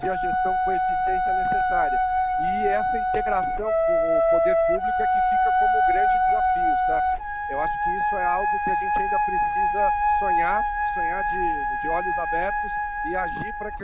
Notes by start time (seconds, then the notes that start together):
0.00 F#5
3.61 E5
4.76 F#5
7.18 G#5